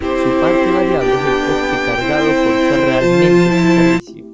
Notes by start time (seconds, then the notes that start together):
0.00 C4 E4 G4 C5
1.00 B3 D4 G5
1.99 C4 E4 C5
3.00 F3 F4 A5
3.49 E4